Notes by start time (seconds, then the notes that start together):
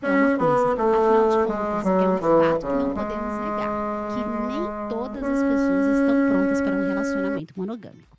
0.02 C#4
0.38 B3
0.77 A3
1.47 G#3
1.83 F#3
2.21 E3
2.62 C#3
2.94 G#3
5.20 C#4